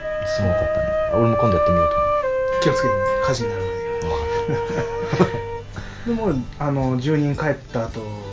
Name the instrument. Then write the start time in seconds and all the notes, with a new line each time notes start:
flute
0.00 D#5
1.11 D5
2.22 C5
3.39 A#4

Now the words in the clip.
すごかったね。あ俺も今度やってみようと気をつけてね。火事にならないよ思う分かっでもあの住人帰った後